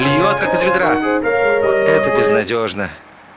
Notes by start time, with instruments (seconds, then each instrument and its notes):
0.00 tuba C#3, trombone F4, horn C#5, trumpet G#5
0.41 tuba C#4, trombone D#4, horn C5
0.64 trombone F4
0.80 tuba D#4, trombone F#4, horn A#4, trumpet F#5
1.01 trombone G#4, horn C5
1.22 tuba A#3, trombone A#4, horn C#5, trumpet F5
1.42 tuba G#3
1.61 tuba G3, trumpet D#5
2.02 tuba G#3, trombone G#4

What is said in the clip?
Льет, как из ведра. Это безнадежно.